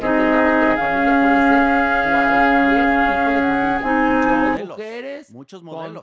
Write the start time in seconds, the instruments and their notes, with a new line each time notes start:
0.00 bassoon C4, clarinet D#4, oboe G#4, flute D#5
0.76 clarinet C#4, bassoon C#4, flute F5
2.28 bassoon C#3
3.04 bassoon C#4
3.41 flute F#5
3.81 bassoon C4, clarinet D#4, flute G#5